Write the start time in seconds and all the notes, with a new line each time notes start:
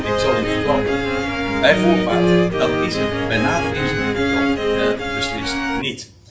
0.00 G#3 G#4 C5 D#5
0.22 A#3
0.42 C4 D#4 G#4
0.63 G#3 C4
0.86 C#4 F5
1.03 C4
1.24 A#3 A#4
1.46 G#3
1.68 F#3 D#4 D#5
2.08 F3 F4 G#4 D5
2.49 D#3 A#3 G4 D#5
2.91 G#3 C4 G#4
3.10 A#3 C#4
3.30 C4 D#4 G#5
3.54 A#3 C#4
3.74 C4 D#4 F#5
3.95 G#3 C4
4.14 C#4 F5
4.56 G#3 C4 D#5
4.98 C#4 F5
5.39 A#3 A#4 F#5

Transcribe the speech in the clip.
ik zal u verklappen, bij voorbaat, dat is het bij nader inzien wel uh, beslist niet.